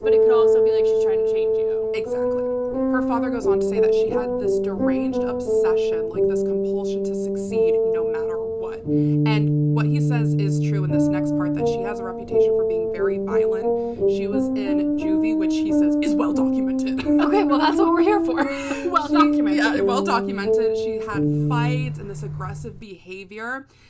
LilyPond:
\new Staff \with { instrumentName = "tuba" } { \time 4/4 \tempo 4 = 88 a2. b4 | c'4 g8 a8 b8 g8 c'8 b8 | a4 g2 a4~ | a4 d2. |
d'4 ais4 a4 g8 a8 | ais8 g8 c'8 d'8 dis'4 d'4 | c'4 d'4 e'4 cis'4 | d'4 g4 a4 d4 | }